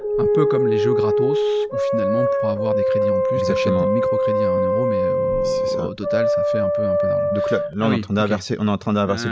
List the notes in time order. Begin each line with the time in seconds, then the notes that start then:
0.00 G#4
1.69 C#5
2.56 C5
6.02 D5